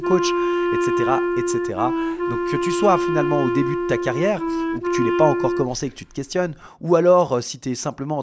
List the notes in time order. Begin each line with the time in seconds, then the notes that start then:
0.00 F4
1.73 E4
2.16 F4
4.35 E4
4.80 F4